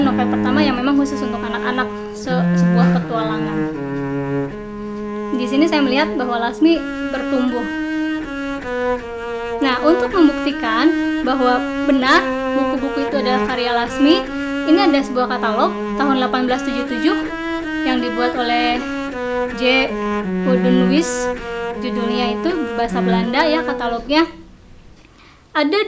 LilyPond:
\new Staff \with { instrumentName = "cello" } { \time 4/4 \tempo 4 = 80 gis,4 gis2 f4 | dis4 cis4 gis2~ | gis4 cis'4 dis'4 cis'8 b8 | ais4 b8 cis'8 dis'4 cis'4 |
c'4 ais8 gis8 ais8 c'8 cis'4 | gis2 cis'8 dis'8 e'8 dis'8 | e'8 dis'8 cis'8 b8 ais8 gis8 fis4 | b8 ais8 gis4 ais8 fis8 b4 | }